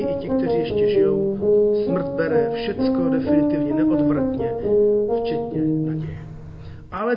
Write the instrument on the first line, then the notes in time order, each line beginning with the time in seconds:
tuba
0.00 C#4
0.28 C4
0.46 A#3
0.69 G#3
0.92 G3
1.40 G#3
1.86 C#4
2.31 A#3
2.78 C4
3.25 D4
3.70 D#4
3.92 D4
4.15 C4
4.38 A#3
4.63 G#3
5.08 A#3
5.51 D#3